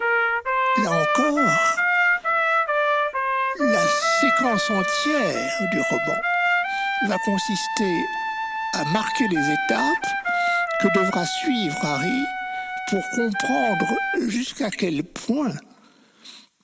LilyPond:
\new Staff \with { instrumentName = "trumpet" } { \time 4/4 \tempo 4 = 135 ais'4 c''4 d''4 e''4 | f''4 e''4 d''4 c''4 | d''4 e''4 d''2 | e''2 f''4 g''4 |
a''1~ | a''4 g''4 a''8 g''8 f''4 | e''4 fis''2.~ | fis''2 g''2 | }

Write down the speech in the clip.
là encore, la séquence entière du roman va consister à marquer les étapes que devra suivre Harry pour comprendre jusqu'à quel point